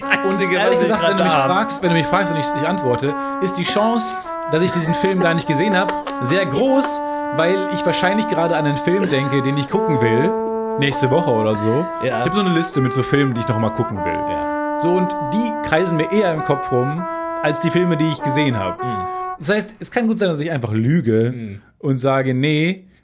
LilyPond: \new Staff \with { instrumentName = "trombone" } { \time 4/4 \tempo 4 = 99 cis'4 b8 e'8 cis'4 d'4~ | d'4 cis'4 fis'4 e'4 | d'8 cis'8 d'4 cis'4 d'4~ | d'2. cis'4 |
a2 d'4 e'4 | fis'4 g'4 e'4 d'4~ | d'2 e'4 fis'4 | e'2 d'8 e'8 fis'4 | }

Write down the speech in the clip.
Und Einzige, ehrlich gesagt, wenn du, fragst, wenn du mich fragst und ich, ich antworte, ist die Chance, dass ich diesen Film gar nicht gesehen habe, sehr groß, weil ich wahrscheinlich gerade an einen Film denke, den ich gucken will. Nächste Woche oder so. Ja. Ich habe so eine Liste mit so Filmen, die ich noch mal gucken will. Ja. So, und die kreisen mir eher im Kopf rum, als die Filme, die ich gesehen habe. Mhm. Das heißt, es kann gut sein, dass ich einfach lüge und sage, nee,